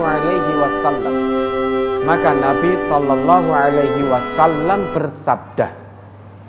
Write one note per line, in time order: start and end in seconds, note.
0.00 1.01 B3
0.00 1.01 D4
0.00 3.50 G4
0.00 1.00 D5
1.00 2.00 C4
1.00 2.01 C4
1.00 1.99 E5
1.99 2.99 B3
1.99 3.01 D4
1.99 2.99 D5
2.99 3.99 C4
2.99 4.01 C4
2.99 4.97 E5
3.51 4.00 A4
4.00 4.97 G#3
4.00 4.97 B3
4.00 4.97 B4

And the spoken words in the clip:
alaihi wasallam. Maka Nabi sallallahu alaihi wasallam bersabda,